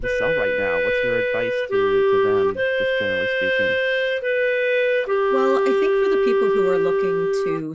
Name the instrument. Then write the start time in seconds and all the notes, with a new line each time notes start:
clarinet
0.02 B4
1.69 G4
2.55 C5
4.22 B4
5.06 G4